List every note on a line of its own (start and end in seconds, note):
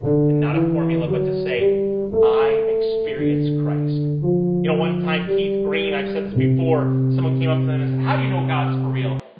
0.02 0.52 D3
0.52 1.05 E3
1.08 1.58 F#3
1.58 2.11 G3
2.12 3.17 A3
3.17 4.22 D3
4.22 5.26 F3
5.26 6.32 G3
6.34 9.20 C3